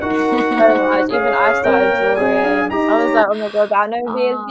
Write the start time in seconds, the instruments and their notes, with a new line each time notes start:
0.00 tuba D#4, trombone F#4, horn A#4, trumpet F#5
0.56 horn C5
1.09 tuba C#4, trombone G#4, horn C#5, trumpet F5
1.63 tuba C4, trombone A#4, trumpet G5
1.89 tuba A#3
2.15 tuba C4, trombone G#4, horn D#5, trumpet G#5
2.42 tuba D4, horn F5
2.70 tuba D#4, trombone G4, horn D#5, trumpet A#5
2.96 horn C#5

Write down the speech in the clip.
me so much. Even I started drawing. I was like, oh my god, I know who is.